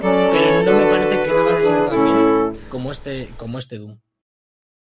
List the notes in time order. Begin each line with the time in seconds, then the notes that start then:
0.00 F#3 C#4 A4 D5
0.31 E3 C#5
0.63 D3 F#4 B4
1.25 E3 E4 G#4
1.61 D4
1.90 A2 C#4 E4 A4